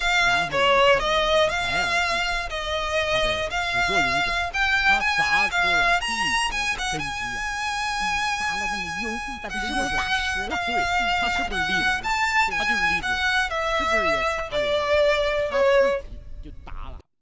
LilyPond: \new Staff \with { instrumentName = "violin" } { \time 4/4 \tempo 4 = 120 f''4 cis''4 dis''4 f''4~ | f''4 dis''2 f''4~ | f''4 g''4 gis''4 f''4 | ais''4 gis''8 fis''8 gis''2~ |
gis''2. fis''4~ | fis''4 f''2 fis''4 | a''4 gis''4 fis''4 e''4~ | e''4 d''2 cis''4 | }